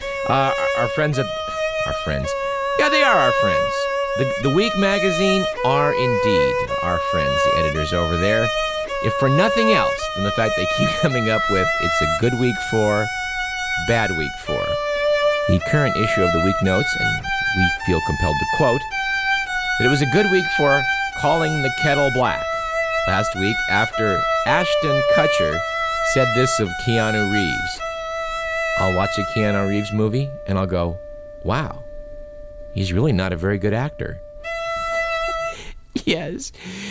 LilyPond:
\new Staff \with { instrumentName = "violin" } { \time 4/4 \tempo 4 = 54 cis''4 dis''4 cis''2 | dis''4 b'4 cis''4 dis''4 | cis''4 dis''4 e''4 fis''4~ | fis''4 d''4 e''4 fis''8 g''8 |
a''4 g''8 fis''8 g''4 fis''4 | e''4 fis''8 e''8 d''4 e''4 | fis''4 e''2 d''4~ | d''2. e''4 | }